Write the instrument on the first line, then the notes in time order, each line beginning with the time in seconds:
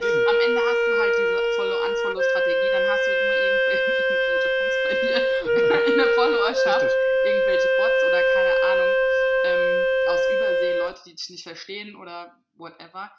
clarinet
0.00 A#4
2.17 C5
5.44 A#4
6.52 C5